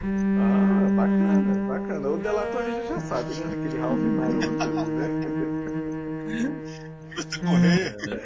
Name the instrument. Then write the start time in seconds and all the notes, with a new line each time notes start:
cello
0.02 G3
2.24 A#3
2.96 D#3
7.41 F3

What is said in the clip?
Ah, bacana, bacana. O Delator a gente já sabe, né? Aquele Ralph maroto ali, né? Correr.